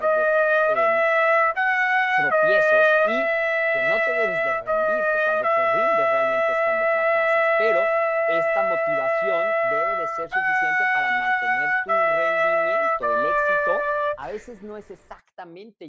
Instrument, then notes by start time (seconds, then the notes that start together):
trumpet
0.00 D#5
0.75 E5
1.55 F#5
2.30 D#5
3.07 E5
4.66 D#5
5.43 E5
10.31 F#5
11.87 E5
13.01 D5